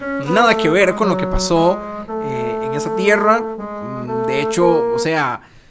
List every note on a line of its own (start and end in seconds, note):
0.00 0.25 C#4
0.25 0.48 B3
0.48 0.74 A3
0.77 1.00 G#3
1.00 1.51 F#3
1.54 2.05 G#3
2.07 3.57 A3
3.57 4.06 G#3
4.06 4.57 A3
4.59 5.06 A#3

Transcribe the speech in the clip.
nada que ver con lo que pasó eh, en esa tierra. Mm, de hecho, o sea,